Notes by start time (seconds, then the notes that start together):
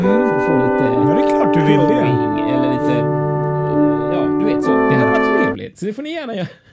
0.00 B3 D4 G4 B4
0.46 C4
0.94 D4 A4
1.89 F#4
2.31 E4
2.78 D3 F#4
3.72 D4
4.61 A3 C4 D5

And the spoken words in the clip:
för att få lite Mm. Ja, det är klart du vill det. eller lite, eh, ja, du vet så. Det hade varit trevligt, så det får ni gärna göra.